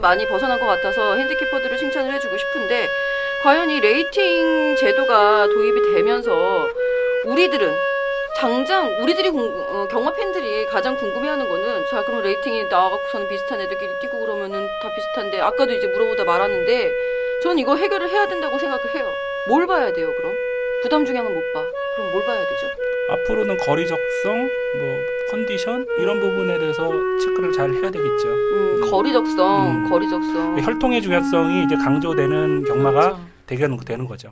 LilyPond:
\new Staff \with { instrumentName = "clarinet" } { \time 4/4 \tempo 4 = 58 c''2 cis''2 | c''4 gis'4 ais'8 b'8 cis''4 | dis''4 cis''2.~ | cis''2 dis''4 b'4~ |
b'4 cis''2 b'4~ | b'4 cis''4 b'2~ | b'4 ais'4 fis'4 gis'4 | dis'2 cis'4 fis'8 gis'8 | }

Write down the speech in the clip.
많이 벗어난 것 같아서 handicapper들을 칭찬을 해주고 싶은데 과연 이 rating 제도가 도입이 되면서 우리들은 당장 우리들이 궁- 어, 경마 팬들이 가장 궁금해하는 거는 자 그럼 rating이 나와갖고서는 비슷한 애들끼리 뛰고 그러면은 다 비슷한데 아까도 이제 물어보다 말았는데 전 이거 해결을 해야 된다고 생각을 해요. 뭘 봐야 돼요 그럼? 부담 중량은 못 봐. 그럼 뭘 봐야 되죠? 앞으로는 거리 적성, 뭐 컨디션 이런 음. 부분에 대해서 체크를 잘 해야 되겠죠. 음, 거리 적성, 음. 거리 적성. 혈통의 중요성이 이제 강조되는 경마가 그렇죠. 되는 되는 거죠.